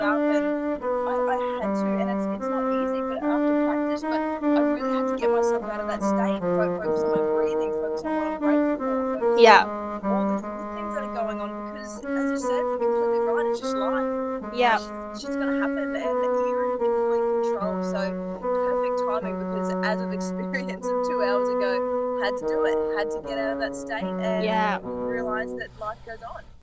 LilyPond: \new Staff \with { instrumentName = "bassoon" } { \time 4/4 \tempo 4 = 75 d'4 b4 g4 c'4 | d'4 dis'8 d'8 c'8 ais8 gis8 g8 | f8 dis4. dis'8 d'8 c'8 ais8 | gis8 g8 gis2 cis'8 b8 |
ais4 c'4 gis4 cis'4 | b4 ais4 fis4 b4 | fis2 b2 | dis4 cis4 fis4 b,4 | }